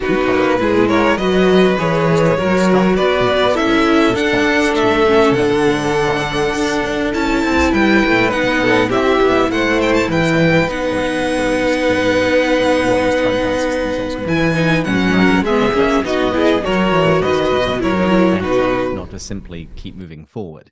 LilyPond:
<<
  \new Staff \with { instrumentName = "violin" } { \time 4/4 \tempo 4 = 101 b'4. cis''8 dis''4 cis''4~ | cis''4 d''4 e''4 fis''4 | e''4 fis''2. | a''4 g''4 fis''4 e''4 |
fis''8 g''16 a''16 g''4 fis''2~ | fis''1 | gis''4 fis''4 e''4 dis''4 | cis''4 dis''4 cis''4 b'4 | }
  \new Staff \with { instrumentName = "violin" } { \time 4/4 fis'4 gis'8 ais'8 b'2 | ais'4 b'4 a'2~ | a'1~ | a'4 b'4. a'8 g'4 |
c''4 b'2.~ | b'1~ | b'4. ais'8 gis'4 fis'8 gis'8 | ais'4 b'4 ais'4 fis'4 | }
  \new Staff \with { instrumentName = "viola" } { \time 4/4 dis'4 e'4 fis'4 gis'4 | fis'2 e'4 d'4~ | d'8 cis'8 d'2. | e'2 dis'4 e'4~ |
e'2 dis'2~ | dis'1 | e'8 dis'8 cis'4 b8 cis'8 dis'8 e'8 | fis'2 e'16 dis'16 e'8 dis'4 | }
  \new Staff \with { instrumentName = "cello" } { \time 4/4 b8 ais8 gis4 fis4 e4 | fis4 b4 cis'4 d'4 | a4 d2 d'4 | cis'8 c'8 g8 a8 b4 c'8 b8 |
a4 e4 b2~ | b1 | e4 fis4 gis8 ais8 b4 | fis8 e8 dis8 b,8 fis4 b,4 | }
>>